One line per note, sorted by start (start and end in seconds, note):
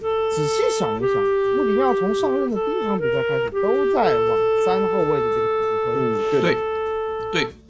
0.00 1.00 A4
1.00 2.50 G4
2.51 2.99 A4
2.99 3.49 A#4
3.51 4.00 G4
4.00 7.50 A4